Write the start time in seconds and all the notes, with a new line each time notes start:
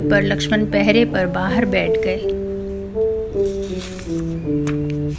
0.00 D3
0.71 D4
1.11 C#4
1.47 B3
1.83 A3
2.21 G3
2.94 A3
3.33 G3
3.69 F#3
4.05 E3
4.44 D3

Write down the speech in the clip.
पर लक्ष्मण पहरे पर बाहर बैठ गए।